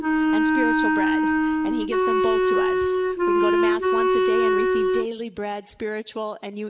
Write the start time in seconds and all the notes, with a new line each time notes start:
0.00 D#4
1.88 F#4
3.16 F4
3.79 F#4